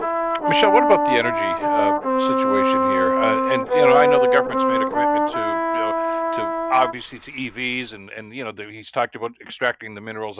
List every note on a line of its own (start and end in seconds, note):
0.00 0.41 E4
0.41 1.21 D4
1.21 1.60 E4
1.60 2.01 D4
2.02 3.67 C4
3.67 4.49 B3
4.50 4.91 C4
4.93 5.32 D4
5.32 6.96 E4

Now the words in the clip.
Michelle, what about the energy uh, situation here? Uh, and you know, I know the government's made a commitment to you know to obviously to EVs, and and you know the, he's talked about extracting the minerals